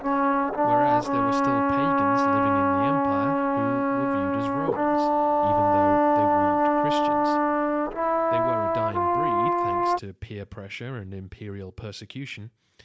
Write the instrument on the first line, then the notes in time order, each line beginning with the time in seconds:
trombone
0.00 C#4
0.54 D4
1.03 C#4
4.75 D4
7.91 E4
8.94 F4